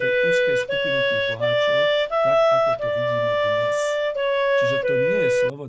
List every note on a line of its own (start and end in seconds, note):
0.00 0.67 B4
0.68 1.37 C#5
1.39 2.08 D5
2.09 2.78 E5
2.78 4.15 D5
4.15 4.83 C#5
4.83 5.50 B4